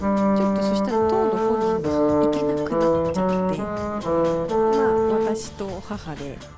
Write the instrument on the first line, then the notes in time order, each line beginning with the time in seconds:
bassoon
0.00 G3
0.89 A3
1.82 D3
2.69 E3
3.13 F#3
3.56 G#3
4.03 E3
4.48 A3